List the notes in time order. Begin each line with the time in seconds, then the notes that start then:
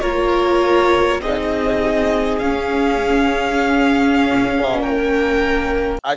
0.00 A#3 F4 A#4 C#5
1.21 C4 D#4 G#4 D#5
2.39 C#4 F5
4.79 A#3 A#4 G5